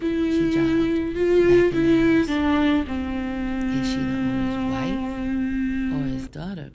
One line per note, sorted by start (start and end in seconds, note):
0.01 1.15 E4
1.15 1.72 F4
1.73 2.27 E4
2.27 2.84 D4
2.87 6.27 C4